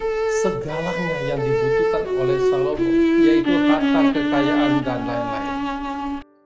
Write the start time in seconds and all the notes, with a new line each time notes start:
0.00 A4
0.69 B4
1.37 A4
2.05 F#4
2.77 E4
3.44 D4
3.78 C#4
4.13 D4
4.82 C#4